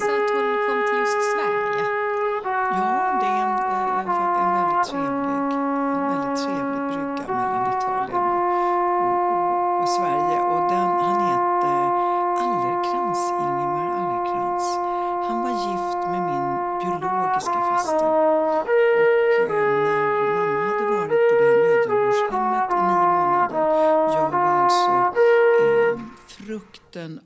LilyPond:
\new Staff \with { instrumentName = "trombone" } { \time 4/4 \tempo 4 = 74 gis'2. fis'4~ | fis'4 f'4 cis'2~ | cis'4 fis'4 f'2~ | f'1~ |
f'1~ | f'4 fis'8 f'8 dis'4 ais'4 | gis'2 ais'4 gis'8 fis'8 | f'4 dis'4 f'4 ais'4 | }